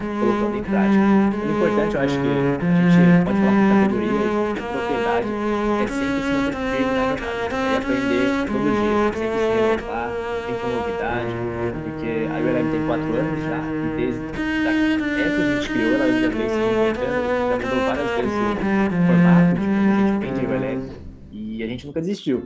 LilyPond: \new Staff \with { instrumentName = "cello" } { \time 4/4 \tempo 4 = 92 gis4 g4 gis4 cis4 | f4 g4 gis4 ais4 | gis4 cis'4 c'4 ais8 c'8 | cis'4 gis4 a4 ais4~ |
ais4 ais,4 dis2~ | dis2 dis'4 d'4 | dis'4 a4 b4 c'8 ais8 | gis8 g8 f4 g4 c4 | }